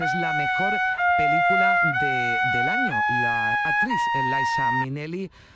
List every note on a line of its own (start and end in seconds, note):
0.00 0.97 F#5
0.97 1.93 F5
1.93 2.89 F#5
2.90 3.87 G#5
3.88 4.84 A#5